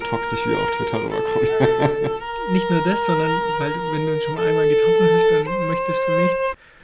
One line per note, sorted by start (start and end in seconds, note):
0.00 1.09 A#4
1.11 2.20 A4
2.20 4.36 A#4
4.36 5.45 A4
5.45 6.55 C5